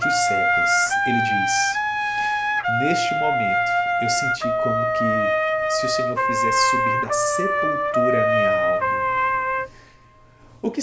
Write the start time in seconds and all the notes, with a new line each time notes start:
0.00 F5
0.89 G5
1.74 G#5
2.63 F5
4.40 D#5
6.16 C5
7.09 D5
7.93 D#5
8.80 C5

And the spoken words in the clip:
dos séculos, ele diz: Neste momento eu senti como que se o Senhor fizesse subir da sepultura a minha alma. O que